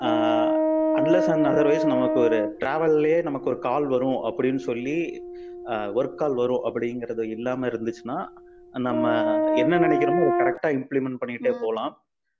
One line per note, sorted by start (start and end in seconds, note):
0.00 2.54 D#4
2.54 8.86 F4
8.86 9.70 D#4
9.70 10.54 F4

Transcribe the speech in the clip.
அன்லஸ் அண்ட் அதர்வைஸ் நமக்கு ஒரு டிராவல்லே நமக்கு ஒரு கால் வரும் அப்படின்னு சொல்லி ஒர்க் கால் வரும் அப்படிங்கறது இல்லாம இருந்துச்சுன்னா நம்ம என்ன நினைக்கிறோமோ அதை கரெக்டா இம்ப்ளிமெண்ட் பண்ணிட்டே போகலாம்.